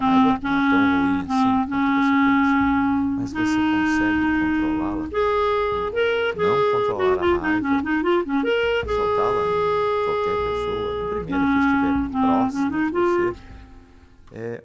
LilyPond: \new Staff \with { instrumentName = "clarinet" } { \time 4/4 \tempo 4 = 144 c'4 cis'2 c'4 | cis'1 | dis'1~ | dis'16 gis'2 ais'4 gis'8.~ |
gis'8. fis'8 f'8 dis'8 cis'8 dis'8 f'8 cis'16~ | cis'16 ais'4 gis'2~ gis'8.~ | gis'2. cis'4~ | cis'4 c'4 cis'8 dis'8 f'4 | }